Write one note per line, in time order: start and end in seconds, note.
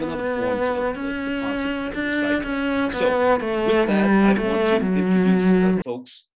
0.00 0.95 B3
0.95 1.91 C#4
1.94 2.42 D4
2.43 2.91 C#4
2.93 3.40 B3
3.40 3.88 A3
3.88 4.36 G3
4.37 4.80 A3
4.80 5.77 F#3